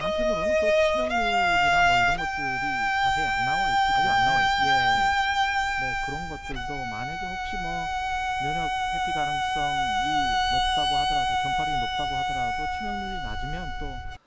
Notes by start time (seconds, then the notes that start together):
0.00 D#5
1.09 F5
2.17 G5
6.55 F#5